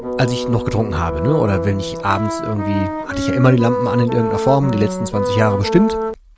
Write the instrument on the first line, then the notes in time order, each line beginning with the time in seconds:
bassoon
0.00 B2
1.01 E3
2.06 E4
2.56 D#4
3.07 C#4
3.57 B3
4.06 A3
4.61 F#3
5.11 B3
5.61 A3